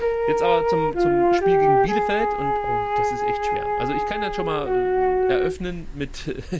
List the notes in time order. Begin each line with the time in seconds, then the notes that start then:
0.00 A#4
0.94 F4
1.40 G4
1.87 G#4
4.62 F#4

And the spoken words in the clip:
Jetzt aber zum, zum Spiel gegen Bielefeld und oh, das ist echt schwer. Also ich kann jetzt schon mal äh, eröffnen mit,